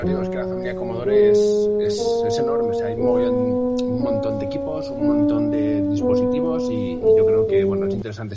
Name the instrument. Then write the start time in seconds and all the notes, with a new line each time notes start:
tuba
0.02 F#3
1.04 G#3
1.97 A#3
3.00 B3
3.99 C#4
4.99 D4
6.00 B3
7.02 A3
7.48 G3